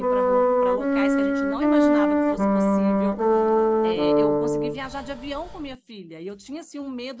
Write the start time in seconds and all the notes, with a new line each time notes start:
0.00 B3
0.78 C#4
1.59 D4
2.37 G3
3.17 A3
3.94 D3